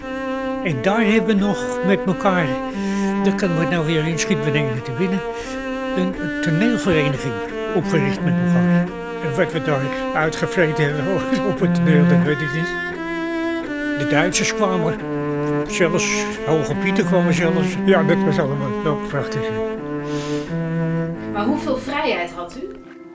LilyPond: \new Staff \with { instrumentName = "cello" } { \time 4/4 \tempo 4 = 88 c'4 a4 b4 c'4 | g4 c'8 ais8 a4 ais4 | c'4 d'4 c'8 ais8 a8 g8 | f4 ais4 c'4 ais4 |
c'4 f4 f'4 e'4 | d'4 a4 d4 gis4 | a8 g8 f8 fis8 g4 gis4 | a4 d4 e4 a,4 | }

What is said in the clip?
En daar hebben we nog met elkaar, daar kan we nou weer in Schiet beneden te binnen, een toneelvereniging opgericht met elkaar. Wat we daar uitgevreten hebben op het toneel, dat weet ik niet. De Duitsers kwamen, zelfs Hoge Pieter kwamen zelfs. Ja, dat was allemaal heel prachtig. Maar hoeveel vrijheid had u?